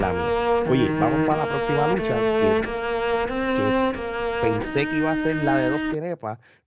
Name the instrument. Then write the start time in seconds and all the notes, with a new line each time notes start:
cello
0.00 A#3
0.65 D#3
1.31 A#3
1.97 A3
2.64 A#3
3.28 C4
3.94 A#3
4.64 D#4